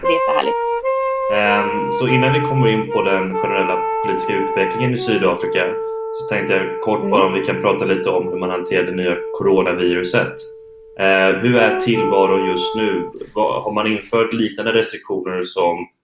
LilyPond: \new Staff \with { instrumentName = "saxophone" } { \time 4/4 \tempo 4 = 146 c''4 ais'4 c''4. ais'8~ | ais'4 a'2 ais'4 | a'1 | fis'4 a'2.~ |
a'1~ | a'1~ | a'1 | fis'4 a'2. | }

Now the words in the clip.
Så det är jättehärligt. Um, så innan vi kommer in på den generella politiska utvecklingen i Sydafrika så tänkte jag kort mm. bara om vi kan prata lite om hur man hanterar det nya coronaviruset. Uh, hur är tillvaron just nu? Har man infört liknande restriktioner som